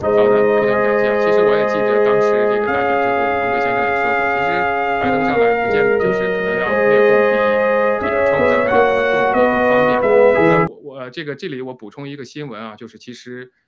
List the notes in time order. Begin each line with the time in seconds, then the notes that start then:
0.00 G#3 D#4 C5 D#5
0.68 G#4
2.66 C#4 C#5 F5
5.03 C4
5.33 A#3 A#4
5.67 G#3
5.99 F#3 D#5
6.65 G#3 G#4 C5
8.01 C#4 C#5 E5
8.37 B3
8.67 A#3 F#4 F#5
9.33 B3 B4 D#5
10.01 G#3 B3 E5
10.34 E3 G#4